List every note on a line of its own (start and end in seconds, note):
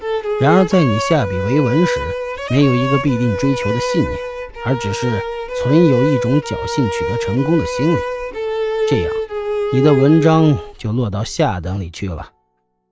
0.00 0.23 A4
0.23 0.70 G#4
0.70 1.18 C#5
1.18 2.37 B4
2.37 2.48 C#5
2.48 2.60 D#5
2.60 3.06 C#5
3.06 4.49 B4
4.54 5.48 A#4
5.48 6.42 B4
6.42 7.36 A#4
7.36 8.32 B4
8.34 9.28 A4
9.28 10.71 G#4